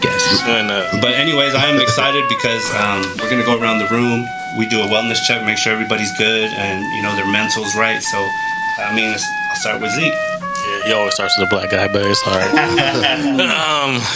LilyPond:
\new Staff \with { instrumentName = "trumpet" } { \time 4/4 \tempo 4 = 150 b'4 fis''4 e''2 | d''4 cis''4 b'2 | d''4 e''4 fis''2~ | fis''1 |
gis''4 a''2 gis''4 | a''2 gis''8 fis''8 gis''4 | fis''8 f''8 dis''4 cis''4 dis''4 | f''4 dis''4 c''4 ais'4 | }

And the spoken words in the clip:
guests. And, uh, But anyways, I am excited because um, we're gonna go around the room. We do a wellness check, make sure everybody's good and you know their mental's right. So, I mean, it's, I'll start with Zeke. Yeah, he always starts with a black guy, but it's all right. um,